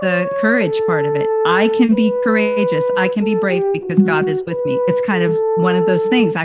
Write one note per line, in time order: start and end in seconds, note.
0.00 0.59 C#5
0.59 1.87 A4
1.91 3.19 B4
3.19 3.48 A4
3.48 3.80 G4
3.81 4.45 F#4
4.47 5.09 B4
5.09 6.37 A4